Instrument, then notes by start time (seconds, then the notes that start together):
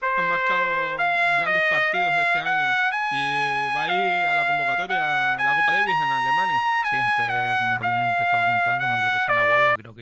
trumpet
0.02 C5
0.98 F5
1.45 D#5
1.93 F5
2.44 F#5
2.91 G#5
3.88 F5
4.88 F#5
5.37 G#5
5.86 A#5
6.83 G#5
7.29 F#5
7.82 F5
8.79 F#5
9.28 D5